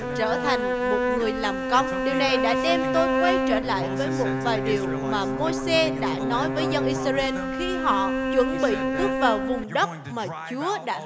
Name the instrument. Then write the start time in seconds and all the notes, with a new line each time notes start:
cello
0.00 B3
1.22 C4
3.62 C3
7.23 C4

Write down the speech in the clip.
trở thành một người làm công? Điều này đã đem tôi quay trở lại với một vài điều mà Môi-se đã nói với dân Israel khi họ chuẩn bị bước vào vùng đất mà Chúa đã